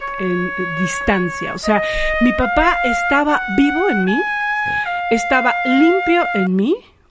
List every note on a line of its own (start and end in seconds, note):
0.00 1.60 C#5
1.63 2.41 D#5
2.41 3.22 F5
3.27 4.06 F#5
4.06 4.85 G#5
4.85 6.47 F5